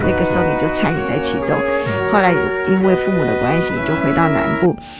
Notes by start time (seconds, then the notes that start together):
0.00 B3 D#4 F#4 B4
0.93 A#3 C#4 C#5
1.41 G#4
1.85 F#3 F#4 A#4
2.82 B3 B4 D#5
3.74 C#4 E4 E5
4.20 A#4